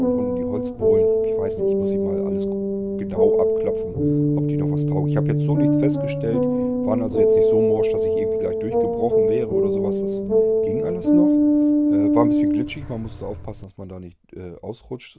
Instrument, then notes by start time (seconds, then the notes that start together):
tuba
0.00 B3
0.80 A3
1.57 G3
3.15 A3
3.95 D3
5.54 D4
5.92 C#4
6.32 B3
7.13 A3
8.71 A#3
9.09 A3
9.50 G3
10.28 A3
11.03 D4